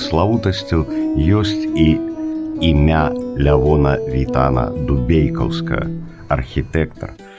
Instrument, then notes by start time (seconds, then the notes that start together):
tuba
0.00 C#4
0.86 D#4
1.71 E4
2.13 D#4
2.57 C#4
2.98 B3
3.43 A3
4.25 B3
5.12 E3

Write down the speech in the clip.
славутасцяў ёсць і імя Лявона Вітана Дубейкаўска, архітэктар,